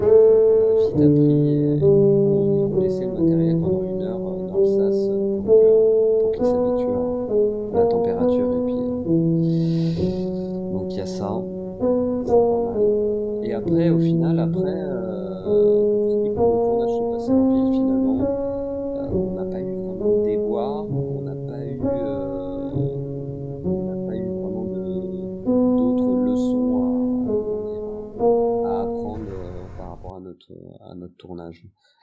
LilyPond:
\new Staff \with { instrumentName = "tuba" } { \time 4/4 \tempo 4 = 66 a4 d4 g4 fis8 e8 | fis4 g4 a4 b4 | gis8 ais8 b4 e4 fis4~ | fis4 b8 ais8 gis4 e4 |
fis4 gis4 ais4 c'4 | cis'4 fis4 gis4 cis4 | cis'4 cis4 fis2 | b2 gis4 ais4 | }